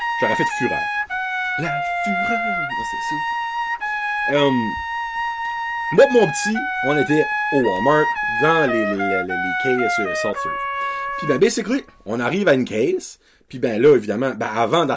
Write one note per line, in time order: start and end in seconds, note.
0.00 0.50 A#5
0.50 1.04 G#5
1.09 1.63 F#5
1.64 2.69 F5
2.69 3.78 A#5
3.80 4.34 G#5
4.35 5.97 A#5
5.97 6.51 G#5
6.54 7.08 F#5
7.08 7.63 G#5
7.63 8.15 A#5
8.15 8.67 G#5
8.67 8.94 D#5
8.98 9.25 F5
9.28 9.77 F#5
9.77 10.05 F5
10.05 10.32 D#5
10.34 11.43 C#5